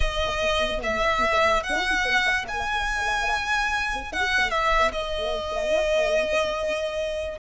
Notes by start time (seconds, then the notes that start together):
0.00 D#5
0.83 E5
1.63 F#5
2.48 G#5
4.12 F#5
4.50 E5
4.91 D#5